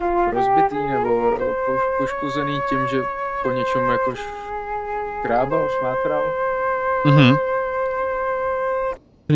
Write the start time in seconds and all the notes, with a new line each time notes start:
0.00 F4
0.34 G4
0.71 G#4
1.03 A#4
1.39 C5
2.08 C#5
3.44 C5
4.13 G#4
5.50 C5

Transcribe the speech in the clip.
rozbitý nebo ro, poš, poškozený tím, že po něčem jako škrábal, šmátral. Mhm. Ty